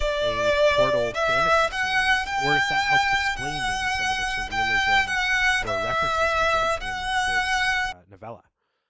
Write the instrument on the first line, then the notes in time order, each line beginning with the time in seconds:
violin
0.00 D5
1.13 E5
1.71 F#5
2.26 G5
3.36 F#5
4.51 G5
5.06 F#5
5.66 E5
6.80 F#5